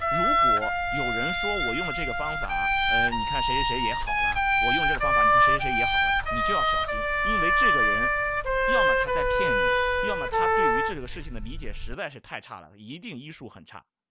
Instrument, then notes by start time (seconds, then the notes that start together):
oboe
0.00 E5
0.60 F5
2.48 G5
3.11 A#5
4.06 G#5
4.35 G5
4.99 D5
5.59 G5
6.25 D#5
6.87 D5
8.44 C5
9.06 B4
10.32 A4